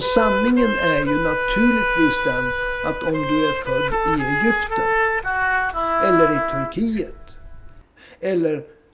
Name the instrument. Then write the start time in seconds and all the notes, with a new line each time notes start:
oboe
0.00 B4
0.55 C5
1.06 B4
3.13 C5
3.65 B4
3.91 A4
4.18 G#4
4.70 A4
5.23 F#4
5.73 E4